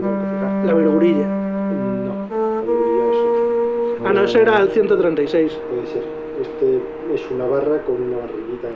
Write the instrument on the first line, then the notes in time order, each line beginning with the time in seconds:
bassoon
0.00 G3
2.29 A3
2.66 A#3
3.97 A#2
4.61 D#3